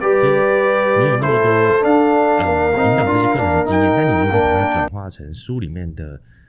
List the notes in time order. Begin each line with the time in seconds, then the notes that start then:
0.00 G3 G4 B4 D5
1.20 A3 E4 A4 C5
1.80 D4 F5
2.44 A#3 A#4
2.76 C4 D#4
3.05 D4 F4
3.36 A#3 D4
3.65 D#4 G5
4.30 A#3 D4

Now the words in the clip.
就是你有那么多。呃，引导这些课程的经验，但你如何把它转化成书里面的